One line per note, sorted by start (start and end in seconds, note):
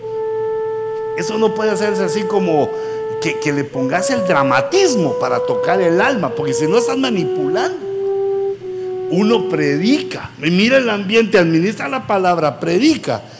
0.00 3.70 A4
3.72 3.91 B4
3.91 4.69 C#5
4.70 6.26 B4
6.28 7.00 A#4
7.00 7.78 F#4
7.79 8.56 G4
8.60 10.16 F#4